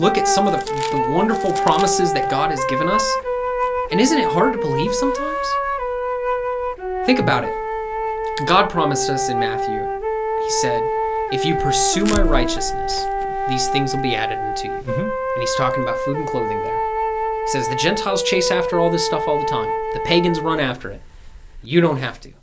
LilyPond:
\new Staff \with { instrumentName = "flute" } { \time 4/4 \tempo 4 = 93 g'4 a'4 g'2 | c''4 b'4 a'4 ais'8 b'8 | cis''4 b'4. fis'8 gis'8 a'8~ | a'4. g'2 a'8~ |
a'4. g'4 e'4 g'8~ | g'2. c''4~ | c''4 a'2. | b'4 a'2. | }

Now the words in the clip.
look at some of the, the wonderful promises that God has given us. And isn't it hard to believe sometimes? Think about it. God promised us in Matthew, He said, If you pursue my righteousness, these things will be added unto you. Mm-hmm. And He's talking about food and clothing there. He says, The Gentiles chase after all this stuff all the time, the pagans run after it. You don't have to.